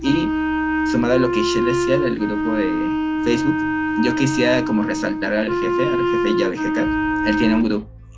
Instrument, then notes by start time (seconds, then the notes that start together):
clarinet
0.00 D#4
1.08 F4
2.16 D#4
5.45 F4
6.54 D#4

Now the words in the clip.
Y sumado a lo que Shell decía del grupo de Facebook, yo quisiera como resaltar al jefe, al jefe Yavejecat. Él tiene un grupo,